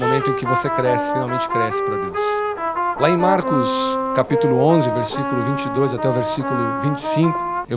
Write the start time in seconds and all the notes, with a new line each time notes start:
0.01 A4
0.21 G4
0.45 F4
0.64 E4
0.84 D4
1.28 E4
1.49 F4
1.69 G4
2.14 G#4
2.56 E4
2.75 F4
2.97 E4
3.19 D4
3.40 C4
4.29 A#3
4.68 D#4
5.12 C#4
5.96 D#4
6.39 C#4
7.02 D#4
7.22 F4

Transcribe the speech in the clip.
momento em que você cresce, finalmente cresce para Deus. Lá em Marcos capítulo 11, versículo 22 até o versículo 25, eu